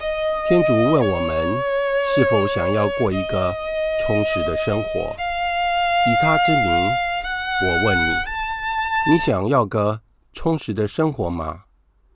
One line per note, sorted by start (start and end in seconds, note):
0.00 1.01 D#5
1.01 3.08 C#5
3.11 5.17 D#5
5.17 7.23 F5
7.23 8.25 F#5
8.25 9.29 A5